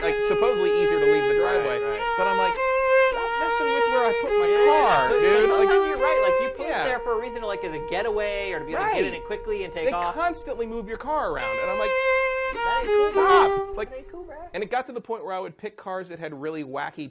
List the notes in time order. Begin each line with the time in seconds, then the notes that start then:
0.00 G#4
1.98 A#4
2.56 C5
3.12 A#4
4.28 G#4
4.84 A#4
5.11 G#4
5.41 G4
5.98 C5
6.54 A#4
11.39 C5
12.55 A#4
12.86 G#4
13.13 G4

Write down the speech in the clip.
like supposedly easier to leave the driveway. right. But I'm like, stop messing with where I put my Yeah, car, but, dude. sometimes like, you're right. Like you put Yeah. it there for a reason, like as a getaway or to be able to get in it quickly and take they off. constantly move your car around, and I'm like, that ain't cool. stop! Bro. Like, that ain't cool, bro. And it got to the point where I would pick cars that had really wacky